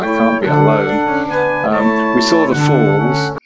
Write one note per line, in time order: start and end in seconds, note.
0.00 0.42 A3
0.00 0.42 E4
0.00 0.42 C#5
0.00 0.43 G5
0.42 0.87 D3
0.42 1.70 D4
0.42 1.26 A4
0.42 1.27 F#5
0.87 1.06 D4
1.06 1.27 C#4
1.27 1.69 B3
1.27 1.69 B4
1.27 1.71 G#5
1.69 2.52 A3
1.69 2.54 E4
1.69 2.53 C#5
1.69 2.50 A5
2.50 3.36 D3
2.50 2.94 D4
2.50 3.37 A4
2.50 3.34 F#5
2.94 3.36 C#4